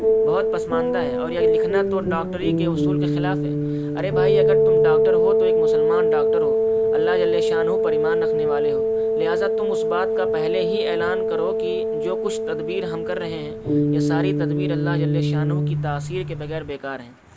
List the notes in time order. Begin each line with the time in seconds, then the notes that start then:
0.00 A3
0.69 B3
1.38 A3
1.69 G3
2.05 F#3
2.41 E3
2.73 D3
4.10 A3
13.66 D3